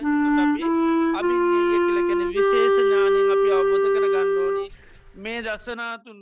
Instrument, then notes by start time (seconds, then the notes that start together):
clarinet
0.00 D4
0.58 E4
1.19 F4
2.33 G4